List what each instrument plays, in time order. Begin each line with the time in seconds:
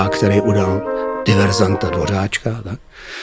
0.00 bassoon D#3, trombone D#4, horn G4, flute D#5
0.42 bassoon D#4, flute A#4
0.62 bassoon C#4
0.81 bassoon C4, horn A4, flute C5
1.25 bassoon A#3, trombone F4, horn A#4, flute C#5
1.65 bassoon D#3, trombone F#4, flute C5
1.88 bassoon F3, trombone F4, horn A4
2.03 trombone D#4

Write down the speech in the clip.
který udal diverzanta Dvořáčka. Tak.